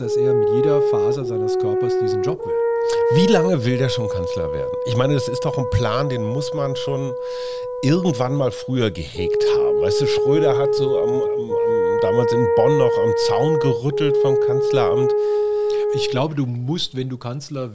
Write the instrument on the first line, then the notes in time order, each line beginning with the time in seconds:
horn
0.00 G#4
1.20 F#4
2.39 A#4
3.55 B4
9.14 G#4
11.48 A#4
13.88 G#4